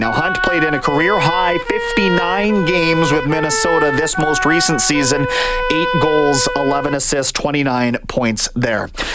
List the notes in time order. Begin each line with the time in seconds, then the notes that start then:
0.01 F#4
0.83 B4
1.65 A#4
2.48 B4
3.28 A4
4.12 F#4
4.93 B4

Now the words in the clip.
Now, Hunt played in a career high 59 games with Minnesota this most recent season. Eight goals, 11 assists, 29 points there.